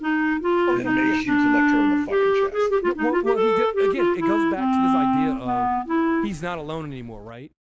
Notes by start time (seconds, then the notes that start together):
0.00 D#4
0.40 F4
0.81 D#4
1.24 D4
2.08 G4
2.51 G#4
2.69 G4
2.82 F4
2.95 D#4
3.11 F4
3.24 G4
3.35 A4
3.73 G4
3.95 F4
4.17 E4
4.55 C4
5.43 B3
5.86 E4